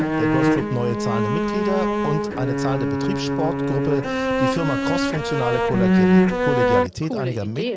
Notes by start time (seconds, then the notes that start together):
0.00 D#3
0.59 G#3
2.33 C#3
4.03 C4
4.56 C#4
5.15 A#3
5.72 F#3
6.30 B3